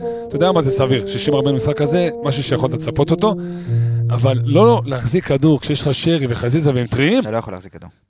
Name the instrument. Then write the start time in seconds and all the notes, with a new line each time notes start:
tuba
0.00 A#3
0.31 G#3
0.64 G3
1.24 A3
1.82 A#3
2.47 D#3
3.06 F3
3.66 A#2